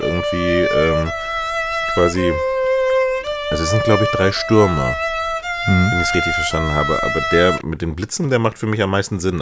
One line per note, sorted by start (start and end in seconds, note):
0.00 1.05 D5
1.05 2.14 E5
2.16 3.23 C5
3.23 4.32 D5
4.34 5.42 E5
5.42 6.50 F5
6.50 7.59 E5